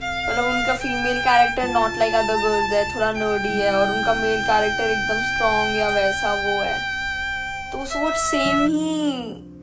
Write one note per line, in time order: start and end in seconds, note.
0.00 0.79 F5
0.80 1.59 G5
1.59 3.14 A5
3.14 7.88 G5
7.90 8.69 E5